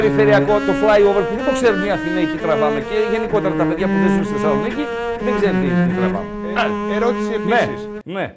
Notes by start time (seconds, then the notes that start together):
0.01 C#3
0.48 C#4
0.97 A#3
1.39 C4
1.66 D4
1.90 D#4
2.39 A3
2.82 A#3
3.31 D#3
3.79 G3
4.23 G#3
4.73 A#3
5.19 G#3
5.44 F#3
5.66 F3
5.91 F#3
6.14 G#3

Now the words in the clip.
περιφερειακό, το flyover που δεν το ξέρουν οι Αθηναίοι τι τραβάμε και γενικότερα τα παιδιά που δεν ζουν στη Θεσσαλονίκη δεν ξέρει τι, τι τραβάμε. Ε, Α, ερώτηση ναι, επίσης. ναι.